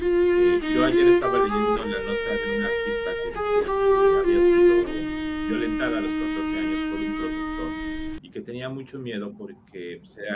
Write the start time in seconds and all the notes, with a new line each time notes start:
0.00 F4
0.61 D#4
0.91 F4
1.21 G4
1.49 G#4
1.82 A#4
3.35 G#4
3.67 G4
4.23 F4
4.87 D#4